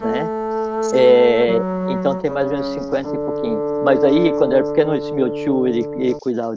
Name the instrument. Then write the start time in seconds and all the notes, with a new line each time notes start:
bassoon
0.00 A3
1.46 F#3
2.26 C#3
3.02 D3